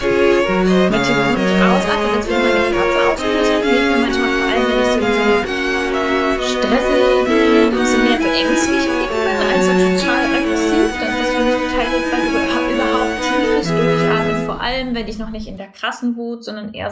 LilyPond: <<
  \new Staff \with { instrumentName = "violin" } { \time 4/4 \tempo 4 = 132 cis''4. dis''8 f''4 dis''4~ | dis''4 f''4 cis''4 dis''4 | f''4 fis''4 dis''4 f''4 | fis''4 e''4 dis''2 |
e''4 fis''4 gis''2 | a''2 gis''4 fis''4~ | fis''2 gis''2 | fis''2 e''2 | }
  \new Staff \with { instrumentName = "violin" } { \time 4/4 gis'4 ais'8 c''8 cis''2~ | cis''4 c''4 ais'4 gis'4~ | gis'4 fis'2 gis'4 | fis'2. b'4 |
a'4 fis'4 b'4 cis''4~ | cis''1 | b'2. cis''4~ | cis''4 b'8 a'8 gis'2 | }
  \new Staff \with { instrumentName = "viola" } { \time 4/4 f'4 fis'4 gis'4 ais'4 | gis'4 f'2 dis'4 | cis'2 b2 | cis'2 b4 fis'4 |
e'4 b4 e'2 | fis'2 e'2 | dis'2 e'2~ | e'4 dis'4 b2 | }
  \new Staff \with { instrumentName = "cello" } { \time 4/4 cis'4 fis4 cis4 fis4 | gis4 a4 ais4 c'4 | cis'4 ais4 b4 gis4 | ais2 b2 |
cis'4 dis'4 e'8 dis'8 cis'8 b8 | a8 gis8 fis4 cis'4 a4 | b2 e'8 dis'8 cis'8 b8 | a4 b4 e2 | }
>>